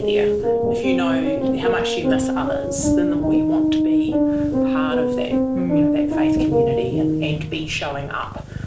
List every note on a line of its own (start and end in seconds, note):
0.00 0.40 G#3
0.43 0.83 A#3
0.83 1.23 C4
1.23 1.40 C#4
1.40 1.60 C4
1.62 2.02 A#3
2.03 2.43 C4
2.43 2.82 C#4
2.82 3.20 D4
3.20 4.10 D#4
4.11 4.51 D4
4.52 4.89 C4
4.89 5.29 B3
5.30 5.69 C4
5.69 6.09 D4
6.10 6.50 D#4
6.51 6.90 A#3
6.90 7.30 D#3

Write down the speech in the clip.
there. If you know how much you miss others, then the more you want to be part of that, mm. you know, that faith community and, and be showing up